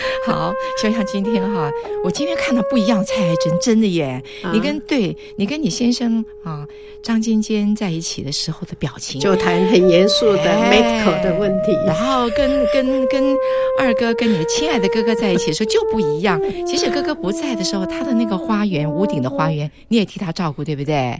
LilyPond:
\new Staff \with { instrumentName = "horn" } { \time 4/4 \tempo 4 = 98 c''2 ais'4 gis'8 cis''8~ | cis''4 c''4 gis'2~ | gis'1~ | gis'2. a'4 |
d''2 dis''2 | d''4 c''2 ais'4~ | ais'4. a'4 g'8 f'4 | e'2~ e'8 d'4 cis'8 | }